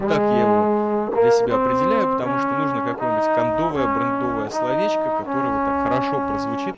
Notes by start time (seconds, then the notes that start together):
0.00 G#3
1.14 A#3
1.48 C4
2.23 C#4
2.99 D#4
3.75 C#4
4.51 D#4
5.24 C#4